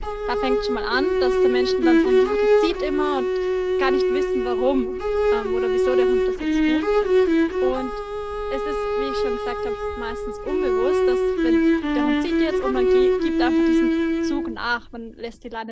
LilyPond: \new Staff \with { instrumentName = "viola" } { \time 4/4 \tempo 4 = 132 gis'2 fis'2 | e'8 fis'8 gis'4 fis'2~ | fis'2. gis'4 | fis'2 dis'4 gis'8 fis'8 |
e'8 fis'8 gis'2.~ | gis'2. fis'4~ | fis'4 e'4 d'4 e'8 fis'16 g'16 | fis'4 e'2. | }